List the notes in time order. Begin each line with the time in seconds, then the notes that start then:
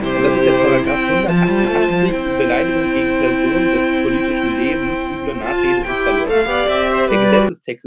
0.00 C3 E4 G4 C5
0.84 C4 C5 G5
1.26 F3 F4 A5
1.47 G3
1.67 A3
1.89 F3
2.09 C4 E4 G5
5.42 F4 A5
5.83 E4 G4 G5
6.26 A3 A4 F5
6.45 B3 G4 D5
6.68 C4 E5
6.91 C5
7.07 G3 B4 D5
7.33 F#4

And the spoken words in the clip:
Und das ist der Paragraph 188, Beleidigung gegen Personen des politischen Lebens, üble Nachrede und Verleumdung. Der Gesetzestext